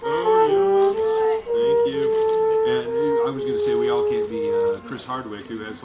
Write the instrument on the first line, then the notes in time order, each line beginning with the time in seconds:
horn
0.02 A#4
0.24 A4
0.47 G4
0.94 A4
1.46 A#4
1.91 A4
2.84 A#4
3.34 G#4
4.29 A#4